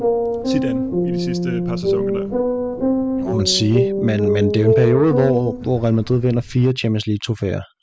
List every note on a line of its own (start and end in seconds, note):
0.00 0.43 A#3
0.43 0.90 C4
0.91 1.83 F3
1.83 2.29 G3
2.31 2.78 B3
2.79 3.25 C4
3.25 3.72 F#3
3.72 4.16 G3
4.16 4.62 G#3
4.62 5.08 A3
5.10 5.56 B3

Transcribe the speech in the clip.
Zidane i de sidste par sæsoner der. Det må man sige, men, men det er jo en periode, hvor, hvor Real Madrid vinder fire Champions League trofæer.